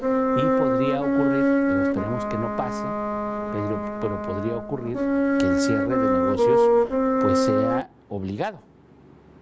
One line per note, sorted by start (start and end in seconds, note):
0.00 0.98 C4
0.98 1.95 C#4
1.95 4.90 G#3
4.93 5.88 C#4
5.88 6.36 C4
6.36 6.85 A#3
6.89 7.82 C4